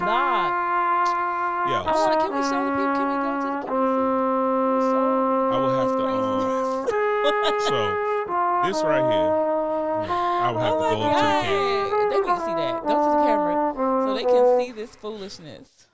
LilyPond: \new Staff \with { instrumentName = "trombone" } { \time 4/4 \tempo 4 = 131 f'1 | dis'4 cis'2. | c'1~ | c'2. gis'4~ |
gis'2 f'4 dis'4~ | dis'2 f'4 dis'4 | d'4 g'4 gis'8 g'16 f'16 e'4 | d'2 c'4 b4 | }